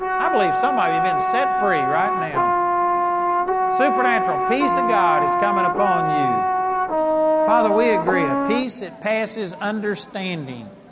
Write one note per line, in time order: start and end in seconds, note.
0.00 2.31 F#4
2.35 3.46 F4
3.46 4.59 F#4
4.59 5.75 F4
5.76 6.89 F#4
6.89 8.05 D#4
8.10 8.63 C#4